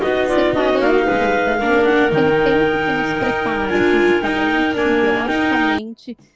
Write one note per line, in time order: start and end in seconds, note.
0.00 0.80 B3
0.00 1.58 D#4
0.00 0.27 F#4
0.00 0.27 D#5
0.27 0.53 F4
0.27 0.53 D5
0.53 1.04 F#4
0.53 0.79 D#5
0.80 1.06 A#3
0.80 1.84 F5
1.04 1.60 G#3
1.04 1.57 B4
1.57 2.11 A#3
1.57 2.10 D4
1.57 5.78 A#4
1.84 2.10 F#5
2.10 3.16 D#3
2.10 3.68 D#4
2.10 3.69 G5
3.16 3.69 D#4
3.69 4.22 D4
3.69 4.21 F4
3.69 4.21 G#5
4.21 4.74 D#4
4.21 4.73 D#4
4.21 4.73 G5
4.73 5.28 A#3
4.73 5.26 D4
4.73 5.26 G#5
5.26 5.79 D#4
5.26 5.79 G5